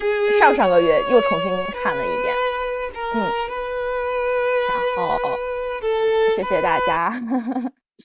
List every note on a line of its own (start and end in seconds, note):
0.00 0.58 G#4
0.60 1.73 C#5
1.73 2.90 B4
2.94 3.48 A#4
3.48 5.81 B4
5.81 6.39 A4
6.42 6.97 B4